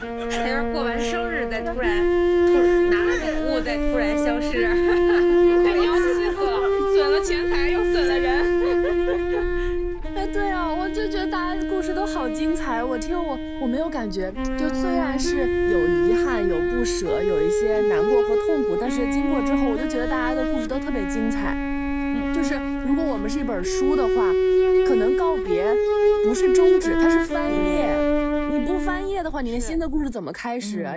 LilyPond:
\new Staff \with { instrumentName = "viola" } { \time 4/4 \tempo 4 = 66 ais2 f'4. dis'8 | d'4 f'2 g'4 | f'2. dis'4~ | dis'2.~ dis'8. c'16~ |
c'8. f'2 gis'4~ gis'16~ | gis'8. cis'4 dis'4 cis'4~ cis'16~ | cis'2 fis'2 | gis'4 fis'8 e'8 d'2 | }